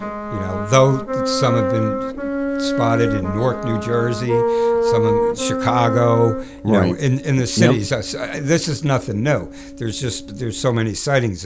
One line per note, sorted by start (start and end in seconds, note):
0.00 1.06 G#3
1.06 2.13 C4
2.16 3.22 C#4
3.22 4.27 G#3
4.27 5.34 A#3
5.36 6.43 C4
6.43 10.70 C#4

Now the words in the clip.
You know, though some have been spotted in Newark, New Jersey, some in Chicago, you know, in, in the cities. Uh, This is nothing new. There's just there's so many sightings.